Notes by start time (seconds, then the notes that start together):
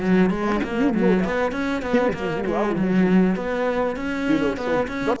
0.00 F#3
0.30 G#3
0.63 A#3
0.94 F#3
1.24 B3
1.52 C#4
1.82 B3
2.13 A#3
2.46 G#3
2.75 F#3
3.35 B3
3.96 C#4
4.56 B3
4.87 C#4